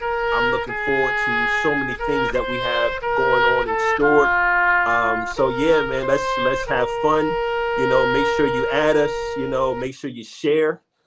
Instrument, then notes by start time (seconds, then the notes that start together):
oboe
0.00 A#4
0.68 G#4
1.99 A#4
2.34 C5
3.01 A#4
3.66 A4
4.00 F4
5.36 A#4
6.01 C5
6.66 A#4